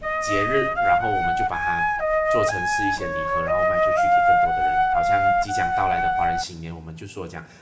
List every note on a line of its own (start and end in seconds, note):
0.01 0.75 D#5
0.75 0.99 F5
0.99 1.49 F#5
1.51 1.99 G#5
1.99 2.48 D#5
2.48 2.98 G#5
2.98 3.47 C#5
3.47 3.96 D#5
3.97 4.46 F5
4.46 4.95 F#5
4.95 5.44 F5
5.46 6.43 F#5